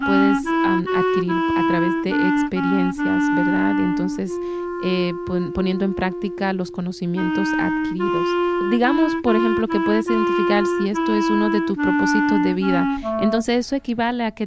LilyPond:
\new Staff \with { instrumentName = "clarinet" } { \time 4/4 \tempo 4 = 143 cis'4 e'4 fis'4 e'4~ | e'4 d'4 cis'4 d'4~ | d'2 f'2~ | f'1~ |
f'4 dis'2 f'4~ | f'4 e'4 f'4 e'4 | f'2 e'2 | d'2 cis'4 a4 | }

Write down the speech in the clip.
puedes adquirir a través de experiencias, ¿verdad? Y entonces eh, poniendo en práctica los conocimientos adquiridos. Digamos, por ejemplo, que puedes identificar si esto es uno de tus propósitos de vida. Entonces eso equivale a que